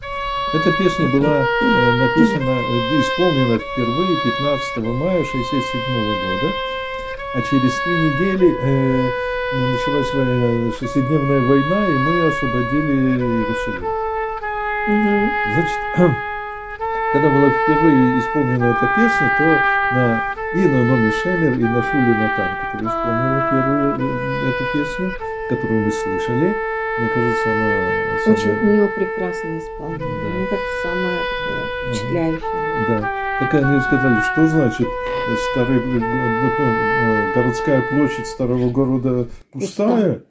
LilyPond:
\new Staff \with { instrumentName = "oboe" } { \time 4/4 \tempo 4 = 50 cis''4 ais'4 c''4 cis''4 | c''2 cis''4 b'4~ | b'4 cis''2 b'8 a'8 | gis'2 a'4. g'8~ |
g'4 a'4 g'4 e'4 | b'4 a'2.~ | a'4 b'2 a'8 g'8 | fis'4 b'4 a'2 | }